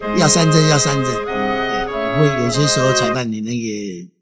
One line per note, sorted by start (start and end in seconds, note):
0.00 1.27 G#3
0.00 2.84 G#4
0.00 1.26 C5
0.00 1.25 D#5
1.25 1.88 C3
1.25 1.86 D#5
1.25 1.88 F#5
1.86 2.51 C#3
1.86 2.50 C#5
1.86 2.53 E5
2.53 3.15 G#3
2.53 3.15 C5
2.53 3.15 D#5
2.84 3.15 F#4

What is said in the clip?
要三振要三振。嗯，对啊，你会有些时候裁判你那个